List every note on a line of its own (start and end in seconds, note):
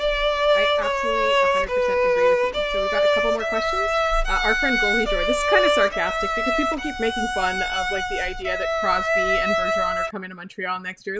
0.00 0.81 D5
0.81 1.66 C#5
1.67 2.52 B4
2.53 3.38 D5
3.40 4.24 E5
4.24 5.06 F#5
5.06 5.90 D5
5.92 6.76 E5
6.78 8.44 F#5
8.44 10.11 E5